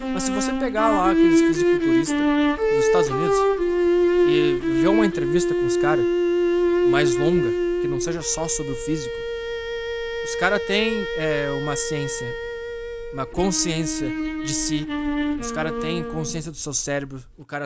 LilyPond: \new Staff \with { instrumentName = "viola" } { \time 4/4 \tempo 4 = 117 c'4. d'8 e'4 f'8 e'8 | d'4 a'4 g'4 f'4~ | f'4 e'4 f'2~ | f'1 |
ais'1~ | ais'1~ | ais'2 dis'2~ | dis'4 d'4 ais2 | }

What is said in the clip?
mas se você pegar lá aqueles fisiculturistas dos Estados Unidos, e ver uma entrevista com os caras mais longa, que não seja só sobre o físico, os caras têm é, uma ciência, uma consciência de si, os caras têm consciência do seu cérebro, cara,